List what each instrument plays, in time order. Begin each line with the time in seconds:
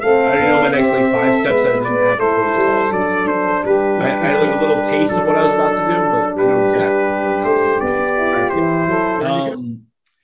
0.00 tuba A3, horn C4, saxophone A4, trumpet F5
0.39 tuba B3, horn D4
0.71 horn C4, tuba C4, saxophone G4, trumpet E5
1.11 saxophone A4
1.45 tuba G#3, horn B3, saxophone B4
1.84 trumpet D5
2.16 tuba A3, horn E4, saxophone A4, trumpet C5
2.56 tuba G3
2.89 tuba F#3, horn D4, trumpet D5
3.27 trumpet C5
3.63 tuba G3, saxophone G4, trumpet B4
5.07 tuba F#3, saxophone A4, trumpet A4
6.34 tuba G3, saxophone G4, trumpet B4
7.44 tuba A3, trumpet C5
7.80 tuba B3, trumpet D5
8.17 horn E4
8.32 horn F4
8.49 tuba E3, horn E4, trumpet C5
8.86 tuba F#3, saxophone A4